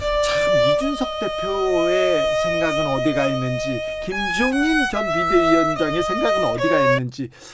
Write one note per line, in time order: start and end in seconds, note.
0.00 0.80 D5
0.80 4.09 D#5
4.11 4.52 G#5
4.52 4.93 F#5
4.94 5.75 E5
5.75 6.58 D#5
6.58 6.99 C#5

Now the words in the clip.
참, 이준석 대표의 생각은 어디가 있는지, 김종인 전 비대위원장의 생각은 어디가 있는지,